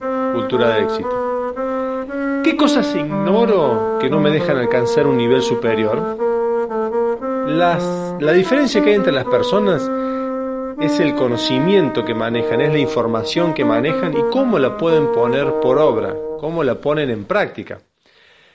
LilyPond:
\new Staff \with { instrumentName = "bassoon" } { \time 4/4 \tempo 4 = 117 c'4 a4 b4 c'4 | cis'4 d'4 g4 a4 | g8 f8 ais2 a4 | ais4 a8 ais8 c'4 f4 |
f'8 e'8 d'8 c'8 b4 c'4~ | c'4 d'4 dis'2 | dis2 dis'8 d'8 c'8 ais8 | gis4 ais4 dis2 | }